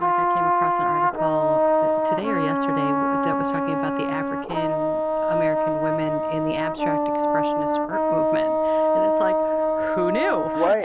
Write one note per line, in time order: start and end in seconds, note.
0.00 1.13 F4
1.13 2.21 D#4
2.21 4.48 C#4
4.53 6.77 D#4
6.77 7.88 D4
7.88 10.70 D#4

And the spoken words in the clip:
Like I came across an article uh, today or yesterday that was talking about the African American women in the abstract expressionist art movement, and it's like, who knew? Right.